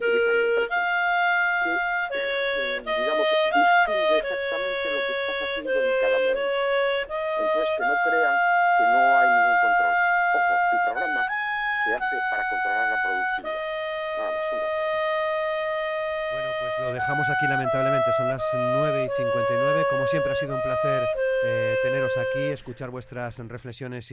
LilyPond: \new Staff \with { instrumentName = "clarinet" } { \time 4/4 \tempo 4 = 85 ais'4 f''2 cis''4 | dis''4 f''8 dis''8 cis''2 | c''4 cis''4 dis''4 f''4~ | f''2.~ f''8 fis''8 |
gis''4 fis''2 dis''4~ | dis''1 | fis''4 e''4 dis''4 cis''4~ | cis''4 dis''4 c''2 | }